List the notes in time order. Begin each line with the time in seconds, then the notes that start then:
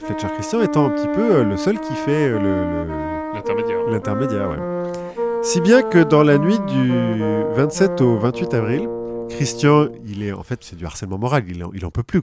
0.00 D#4
0.56 D4
1.72 D#4
2.30 D4
2.86 D#4
3.43 A#3
4.01 C4
4.55 F3
5.15 A#3
5.70 A3
6.29 G3
6.88 F3
7.17 D#3
7.73 F3
8.29 A#2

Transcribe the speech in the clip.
Fletcher Christian étant un petit peu euh, le seul qui fait euh, le- L'intermédiaire. L'intermédiaire, ouais. Si bien que dans la nuit du 27 au 28 avril, Christian, il est en fait, c'est du harcèlement moral, il en, il en peut plus,